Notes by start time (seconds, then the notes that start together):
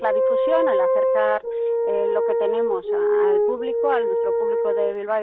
0.00 C5
1.43 A#4
2.83 G#4
3.56 A#4